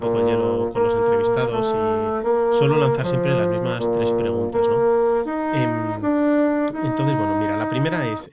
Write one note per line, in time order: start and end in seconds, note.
0.00 0.71 A#2
0.74 1.49 A#3
1.52 2.23 A3
2.23 2.98 A#3
3.02 3.77 F3
3.77 4.52 A#2
4.52 5.24 A#3
5.24 5.99 D#4
6.01 6.72 D4
6.72 8.22 D#4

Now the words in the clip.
poco el hielo con los entrevistados y suelo lanzar siempre las mismas tres preguntas, ¿no? Em, entonces, bueno, mira, la primera es,